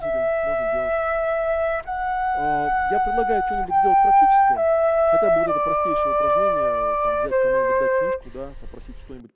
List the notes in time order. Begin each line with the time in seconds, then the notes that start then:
0.00 E5
1.84 F#5
3.69 G5
4.56 E5
5.47 D5
7.29 C5